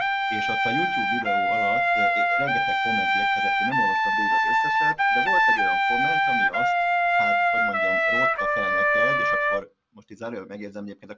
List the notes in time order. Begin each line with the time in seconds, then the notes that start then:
0.00 G5
1.25 F5
2.47 G5
3.71 A5
4.98 G5
5.26 A5
5.57 G5
6.53 F5
7.73 E5
8.37 D5